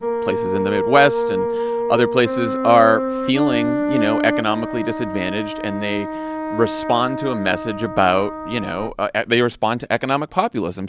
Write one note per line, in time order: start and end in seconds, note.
0.01 2.23 A#3
2.23 3.33 C4
3.33 4.44 D4
4.45 8.90 D#4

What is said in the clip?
places in the Midwest and other places are feeling you know economically disadvantaged and they respond to a message about, you know, uh, they respond to economic populism.